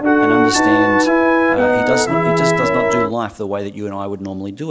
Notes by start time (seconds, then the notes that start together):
0.00 D4 F#4 A4 F#5
0.53 D#4 B4 A5
1.04 E4 G#5
1.56 B3 D#4 F#5
1.85 A4
2.06 E3 E4 G#4 E5
2.60 C#4 A#4